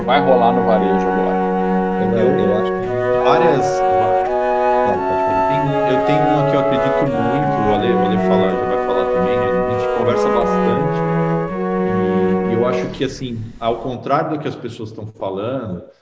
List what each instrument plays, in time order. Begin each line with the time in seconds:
0.00 cello F#3, saxophone C#4, horn A#4, flute F#5
2.13 saxophone F#4, flute C#5
2.85 cello B3, horn B4, flute D#5
3.20 flute G#5
3.55 cello A#3, horn C#5, flute F#5
4.24 cello B3, horn D#5, flute G#5
4.94 cello C#4, horn E5, flute A5
5.65 saxophone G#4, horn D#5, flute G#5
6.03 flute F#5
6.36 horn C#5, flute E5
6.75 cello B3
7.06 cello A#3, saxophone C#4, flute F#5
7.44 cello G#3
7.78 cello F#3, saxophone F#4, horn B4
8.14 horn A#4, flute E5
8.49 cello B3, horn B4, flute D#5
9.73 cello A#3
10.06 cello G#3, saxophone G#4
10.42 cello F#3
10.76 cello E3, flute C#5
11.49 cello F#3, saxophone F#4, horn A#4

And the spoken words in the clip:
vai rolar no varejo agora? Ô, Léo, eu, eu acho que a gente... Várias... Fala, pode falar. Eu tenho, eu tenho uma que eu acredito muito, o Ale, o Ale fala, já vai falar também, a gente conversa bastante e, e eu acho que, assim, ao contrário do que as pessoas estão falando,